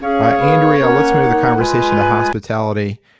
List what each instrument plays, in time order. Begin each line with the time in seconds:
0.00 bassoon C#4, clarinet G#4, oboe C#5, flute F5
0.38 bassoon B3
0.76 bassoon A#3, clarinet C#4, flute F#5
1.18 clarinet D#4
1.56 bassoon G#3, clarinet F4, oboe B4, flute G#5